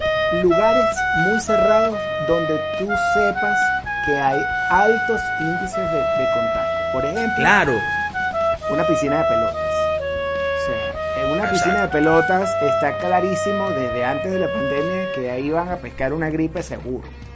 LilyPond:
\new Staff \with { instrumentName = "clarinet" } { \time 4/4 \tempo 4 = 126 dis''4 e''4 fis''4 e''4 | dis''2 f''4 fis''4 | gis''4 fis''2. | e''2. fis''4 |
gis''4 fis''8 e''8 dis''4 e''4 | dis''4 cis''2 dis''4 | f''4 fis''4 e''4 dis''4~ | dis''2 cis''2 | }